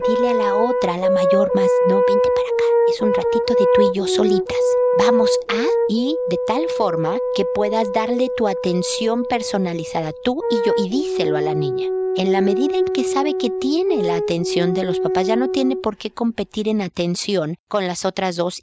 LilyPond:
\new Staff \with { instrumentName = "horn" } { \time 4/4 \tempo 4 = 121 b'2 cis''4 b'4~ | b'4 ais'4 b'8 ais'8 b'4 | fis'4 b'2 ais'4 | b'1~ |
b'1~ | b'4 ais'4 fis'2~ | fis'1 | gis'4 fis'2. | }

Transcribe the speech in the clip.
dile a la otra, a la mayor más, no, vente para acá. Es un ratito de tú y yo solitas. Vamos a y de tal forma que puedas darle tu atención personalizada tú y yo y díselo a la niña en la medida en que sabe que tiene la atención de los papás, ya no tiene por qué competir en atención con las otras dos